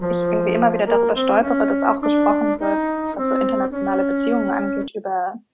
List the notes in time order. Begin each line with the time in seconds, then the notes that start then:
0.00 F3
0.85 A#3
1.14 C4
1.40 C#4
2.01 D4
2.59 D#4
3.17 C4
3.70 C#4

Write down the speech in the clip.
ich irgendwie immer wieder darüber stolpere, dass auch gesprochen wird, was so internationale Beziehungen angeht, über